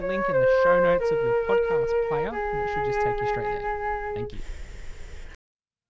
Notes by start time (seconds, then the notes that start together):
0.00 C#5
0.33 C5
0.99 A#4
2.31 G#4